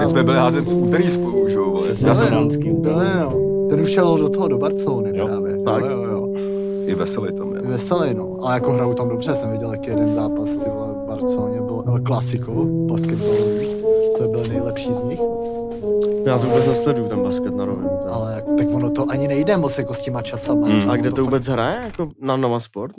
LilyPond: \new Staff \with { instrumentName = "tuba" } { \time 4/4 \tempo 4 = 91 e4 f4 g4 c8 d8 | e8 f8 g2.~ | g1 | fis4 b4 cis'4 d'4 |
cis'4 b4 b,4 e4 | gis4 a4 cis'8 b8 ais4 | gis4 ais4 b4 cis'4 | d'4 cis'2 d'4 | }